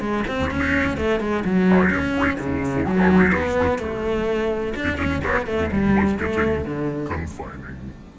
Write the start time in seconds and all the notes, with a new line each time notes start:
0.00 G#3
0.27 C4
0.50 C#4
0.97 A3
1.20 G#3
1.45 F#3
1.90 C#4
2.39 C#3
2.86 F#3
3.32 B3
3.79 A3
4.75 D4
4.97 C#4
5.24 B3
5.46 A3
5.71 G3
6.19 A3
6.64 D3